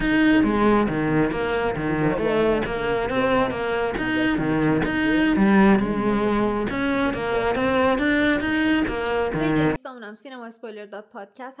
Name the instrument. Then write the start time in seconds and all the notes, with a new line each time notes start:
cello
0.00 D#4
0.43 G#3
0.88 D#3
1.31 A#3
1.75 D#3
2.18 A3
2.65 A#3
3.09 C4
3.50 A#3
3.97 D#4
4.38 D#3
4.85 D#4
5.36 G3
5.79 G#3
6.69 C#4
7.13 A#3
7.55 C4
7.98 D4
8.40 D#4
8.87 A#3
9.34 D#3